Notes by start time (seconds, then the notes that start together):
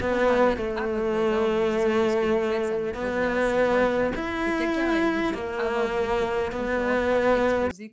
0.00 B3
0.56 A3
2.94 B3
4.14 E4
5.34 A#3
6.52 B3